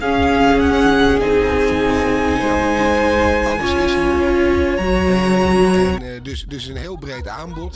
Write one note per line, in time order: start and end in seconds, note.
0.00 1.21 C#4
0.00 1.19 C#4
0.00 2.39 G#4
0.00 0.59 F5
0.59 1.19 F#5
1.19 2.40 C4
1.19 3.59 D#4
1.19 4.76 G#5
2.39 3.60 G#3
2.39 3.58 C5
3.60 4.78 C#4
3.60 4.80 F4
3.60 5.98 C#5
4.76 5.98 F#3
4.76 5.98 F#4
4.76 5.96 A#5